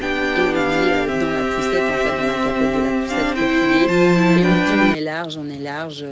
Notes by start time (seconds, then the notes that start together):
0.00 B3 D4 G4 G5
0.54 F5
1.07 C4 E5
3.07 D4 F5
3.34 E4 C5 G5
3.87 F3 F4 A5
4.16 E4
4.41 D4 B4 G5
4.65 G3